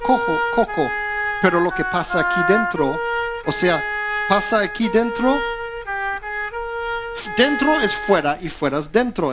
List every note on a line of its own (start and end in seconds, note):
0.00 0.66 A#4
0.66 1.69 G#4
1.69 2.03 F#4
2.08 2.74 F4
2.74 3.43 A#4
3.43 4.81 G#4
4.82 5.85 A#4
5.85 6.19 G4
6.22 6.52 G#4
6.52 7.21 A#4
7.24 8.28 G#4